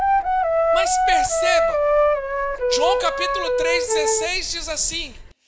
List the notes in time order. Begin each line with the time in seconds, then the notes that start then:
0.00 G5
0.23 F#5
0.43 E5
0.84 F#5
1.29 E5
1.72 D5
2.14 C#5
2.59 B4
3.01 C#5
3.44 B4
3.87 A4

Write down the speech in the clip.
Mas perceba, João capítulo 3,16 diz assim: